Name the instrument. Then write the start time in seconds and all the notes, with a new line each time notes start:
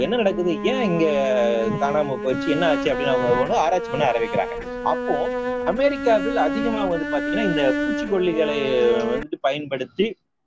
cello
0.00 G#3
2.29 C#4
2.89 B3
3.46 A#3
4.63 B3
5.76 C#4
6.91 D4
8.07 A3